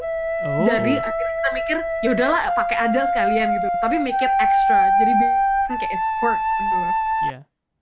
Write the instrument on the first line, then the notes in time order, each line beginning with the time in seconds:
flute
0.00 E5
2.45 F5
4.06 G5
5.68 A5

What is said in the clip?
Oh. Jadi akhirnya kita mikir ya udahlah pakai aja sekalian gitu. Tapi make it extra. Jadi biar kayak it's quirk gitu loh. yeah.